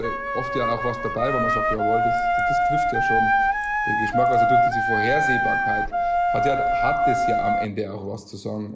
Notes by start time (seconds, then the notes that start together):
0.02 C#5
1.16 D#5
1.77 F5
2.93 G5
3.52 G#5
4.12 F5
4.69 G5
5.91 F5